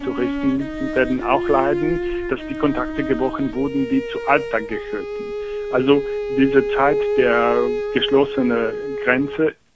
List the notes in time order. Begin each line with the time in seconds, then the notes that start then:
0.00 C#4
0.59 D#4
1.19 F4
2.37 D#4
3.53 A#4
4.69 G#4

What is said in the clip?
Touristen werden auch leiden, dass die Kontakte gebrochen wurden, die zu Alltag gehörten. Also diese Zeit der geschlossenen Grenze